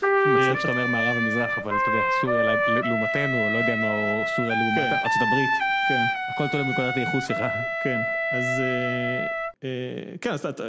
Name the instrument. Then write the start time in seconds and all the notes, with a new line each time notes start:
trumpet
0.02 G4
0.53 D5
1.69 C5
2.26 D5
2.82 E5
4.49 G5
5.04 A5
5.60 G5
6.14 F#5
7.28 E5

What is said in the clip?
מצחיק שאתה אומר מערב ומזרח, אבל אתה יודע, סוריה לעומתנו, לא יודע מה, או סוריה לעומת ארצות הברית. כן. הכל תלוי מנקודת הייחוס שלך. כן, אז כן, אז